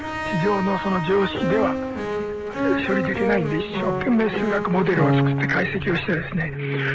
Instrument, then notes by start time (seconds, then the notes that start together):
double bass
0.00 D#4
1.37 C4
1.96 G#3
2.53 C#4
2.83 C4
3.15 A#3
3.43 G#3
3.73 F#3
4.36 G#3
4.96 C#3